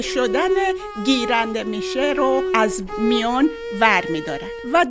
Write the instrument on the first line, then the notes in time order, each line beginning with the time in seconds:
viola
0.03 F#4
0.78 G#4
1.60 F#4
2.88 G#4
3.23 A#4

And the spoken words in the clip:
شدن گیرنده میشه رو از میان ور میدارن و